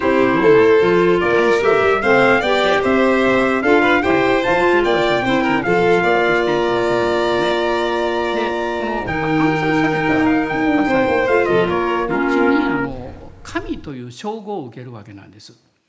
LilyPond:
<<
  \new Staff \with { instrumentName = "trumpet" } { \time 4/4 \tempo 4 = 149 c''2. d''4 | e''4 f''4 g''4 e''4~ | e''4 f''4 g''4 a''4 | g''2 f''2 |
ais''1~ | ais''2~ ais''8 g''4.~ | g''4. f''8 g''2 | f''8 dis''8 cis''4 ais'2 | }
  \new Staff \with { instrumentName = "violin" } { \time 4/4 g'4 a'2 ais'4~ | ais'4 c''4 d''4 c''4~ | c''4 a'8 b'8 c''2 | d''4 c''8 ais'8 a'4 d''4~ |
d''1~ | d''2~ d''8 ais'4.~ | ais'2. c''4~ | c''8 a'8 ais'4 f'2 | }
  \new Staff \with { instrumentName = "clarinet" } { \time 4/4 e'2 f'2 | g'4 c'4 g'2~ | g'4 f'4 g'4 f'4~ | f'4 e'4 f'2~ |
f'1~ | f'2~ f'8 dis'4.~ | dis'1 | f'2 cis'2 | }
  \new Staff \with { instrumentName = "tuba" } { \time 4/4 c'4 a4 f4 ais4 | a8 g8 a4 b4 c'4~ | c'4 d'4 e'4 f'4 | ais4 c'4 f4 ais4~ |
ais1~ | ais2~ ais8 dis4.~ | dis4 dis'4. d'8 c'8 ais8 | a8 f8 ais2. | }
>>